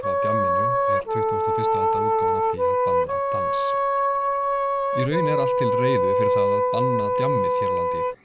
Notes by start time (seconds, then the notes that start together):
0.00 C#5
1.05 A4
2.56 B4
3.05 C#5
5.10 B4